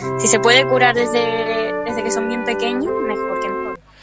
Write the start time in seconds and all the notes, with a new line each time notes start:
0.00 C3 E4 G4 C5
0.92 F#3 D4 A4 D5
1.88 G3 G4 B4
2.83 A3 C4 C5
3.30 F#4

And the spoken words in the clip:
si se puede curar desde, desde que son bien pequeños, mejor que mejor.